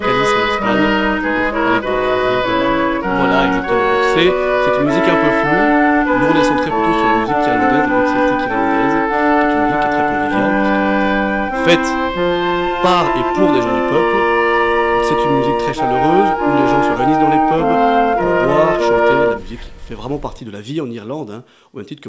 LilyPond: <<
  \new Staff \with { instrumentName = "flute" } { \time 4/4 \tempo 4 = 99 dis''2 b'8 cis''8 dis''4 | cis''4 fis''2 d''4 | e''4 fis''4 gis''4 a''4 | fis''4 g''2 fis''4~ |
fis''4 g''2. | a''2. ais''4~ | ais''2 g''4 gis''4 | g''4 f''4 dis''4 d''4 | }
  \new Staff \with { instrumentName = "oboe" } { \time 4/4 b'4 ais'4 gis'8 ais'8 b'4~ | b'4 ais'4 cis''4 b'4 | a'2 b'4 cis''4 | a'4 b'4 a'2~ |
a'4 b'2 c''4~ | c''2 d''2~ | d''2 ais'2~ | ais'4 c''4 ais'8 a'8 ais'4 | }
  \new Staff \with { instrumentName = "clarinet" } { \time 4/4 gis'4 dis'4. e'8 fis'4 | e'4 cis'4 fis'2 | e'4 d'2 e'4 | d'2 e'4 d'4~ |
d'2. e'4 | f'1~ | f'2 dis'4 f'4 | dis'4 c'4 f'2 | }
  \new Staff \with { instrumentName = "bassoon" } { \time 4/4 gis4 g4 gis4 gis,4 | cis4 fis4 ais4 b4 | cis'4 d'4 b4 a4 | d'8 c'8 b4 cis'4 d'4 |
d4 g2 c'4 | f4 f'8 e'8 d'8 c'8 ais4~ | ais2 dis'4 d'4 | dis'4 a4 f4 ais4 | }
>>